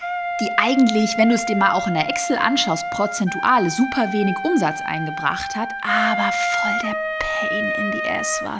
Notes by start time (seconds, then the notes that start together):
0.00 F5
3.25 G5
5.86 F5
6.83 D#5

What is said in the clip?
die eigentlich, wenn du es dir mal auch in der Excel anschaust, prozentual super wenig Umsatz eingebracht hat, aber voll der Pain in the ass war.